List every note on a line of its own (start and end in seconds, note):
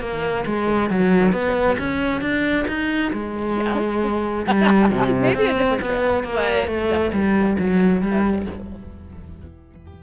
0.00 0.44 A#3
0.45 0.89 G#3
0.89 1.32 F#3
1.32 1.77 B3
1.78 2.21 C#4
2.21 2.65 D4
2.67 3.12 D#4
3.12 4.46 G#3
4.46 4.90 G3
4.90 5.34 C3
5.34 5.79 C4
5.81 6.23 B3
6.23 6.67 A#3
6.67 7.11 A3
7.12 7.57 G3
7.58 8.01 F#3
8.01 8.46 G3